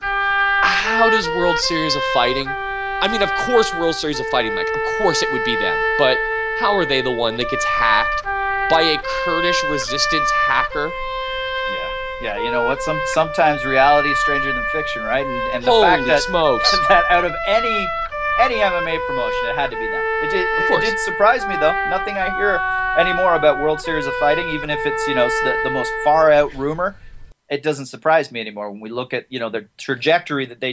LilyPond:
\new Staff \with { instrumentName = "oboe" } { \time 4/4 \tempo 4 = 73 g'4 a'8 ais'8 c''4 g'4~ | g'4 a'2.~ | a'4 d''4 g'4 c''4 | d''4 c''2 ais'8 c''8 |
d''2~ d''8 c''8 b'4 | d''4 e''4 d''8 c''8 b'4 | a'2 g'4 fis'4~ | fis'4 b'4 a'2 | }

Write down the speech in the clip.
How does World Series of Fighting? I mean, of course, World Series of Fighting, Mike. Of course, it would be them. But how are they the one that gets hacked by a Kurdish resistance hacker? Yeah. Yeah, you know what? Some sometimes reality is stranger than fiction, right? And and the Holy fact that smokes! that out of any any MMA promotion, it had to be them. It, did, Of it didn't surprise me though. Nothing I hear anymore about World Series of Fighting, even if it's you know the the most far out rumor, it doesn't surprise me anymore when we look at you know the trajectory that they